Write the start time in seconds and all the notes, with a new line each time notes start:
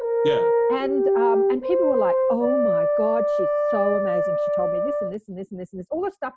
0.00 A#4
0.80 G4
1.61 C5
2.39 D5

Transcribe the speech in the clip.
Yeah. and um, and people were like, "Oh my God, she's so amazing! She told me this and this and this and this and this, all the stuff